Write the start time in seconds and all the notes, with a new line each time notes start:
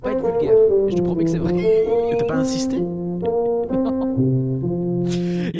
0.03 C4
0.22 A#3
0.46 A3
0.69 G3
0.91 F3
1.13 E3
1.41 F3
1.62 A3
1.85 A#3
2.32 C4
2.75 F3
3.22 A#3
3.69 C4
4.16 C3
4.62 F3